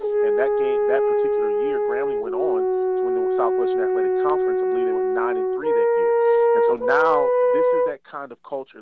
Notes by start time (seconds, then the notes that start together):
0.00 G#4
2.24 F#4
5.62 A#4
6.80 B4